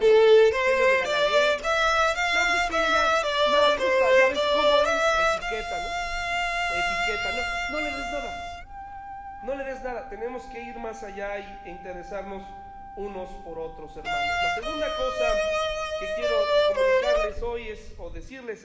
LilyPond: \new Staff \with { instrumentName = "violin" } { \time 4/4 \tempo 4 = 111 a'4 c''4 d''4 e''4 | f''4 e''4 d''4 c''4 | d''4 e''4 f''2~ | f''1 |
g''1~ | g''1~ | g''2 f''4 dis''4~ | dis''2 d''4 c''8 d''16 dis''16 | }